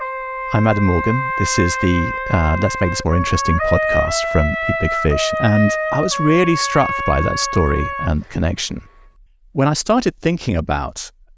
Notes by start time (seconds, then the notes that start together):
0.00 C5
3.08 C#5
3.59 D#5
4.06 E5
5.10 D#5
6.10 C#5